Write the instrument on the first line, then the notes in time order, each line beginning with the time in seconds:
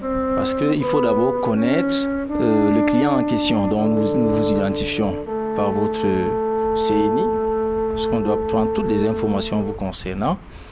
bassoon
0.00 C4
0.79 B3
1.53 C#4
2.27 D4
3.75 D3
5.25 A3